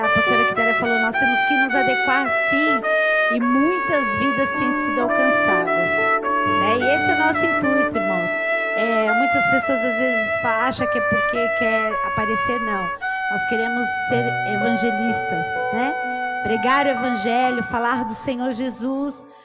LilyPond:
\new Staff \with { instrumentName = "trumpet" } { \time 4/4 \tempo 4 = 106 d''4 e''8 fis''8 g''4 fis''4 | e''4 dis''4 cis''2~ | cis''4 d''4 e''4 cis''4 | fis''4 e''8 d''8 e''2 |
f''4 e''2 d''4 | e''4 cis''2 fis''4~ | fis''1~ | fis''1 | }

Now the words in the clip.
A pastora Quitéria falou, nós temos que nos adequar sim, e muitas vidas têm sido alcançadas, né? E esse é o nosso intuito, irmãos. É, muitas pessoas às vezes acham que é porque quer aparecer, não. Nós queremos ser evangelistas, né? Pregar o evangelho, falar do Senhor Jesus,